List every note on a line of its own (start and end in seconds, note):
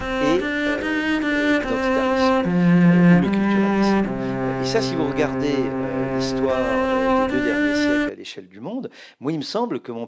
0.00 0.39 C4
0.39 0.80 D4
0.81 1.22 D#4
1.22 1.62 D4
1.63 2.44 C4
2.44 3.22 F3
3.22 4.04 G3
4.06 6.49 C3
6.50 7.29 C4
7.29 8.09 D4